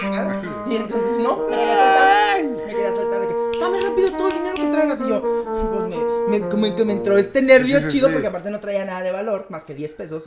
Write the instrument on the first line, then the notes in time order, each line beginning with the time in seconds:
bassoon
0.00 G3
0.43 G#3
0.90 A#3
1.34 D#3
2.71 A#3
4.11 D#4
4.56 D4
4.98 C4
5.21 A#3
5.43 A3
5.93 A#3
6.38 F3
6.83 A#2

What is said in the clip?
Ah. Y entonces, no, me quería saltar. Me quería saltar de que, dame rápido todo el dinero que traigas. Y yo, pues me, me, como que me entró este nervio Sí, sí, chido sí. porque aparte no traía nada de valor, más que 10 pesos.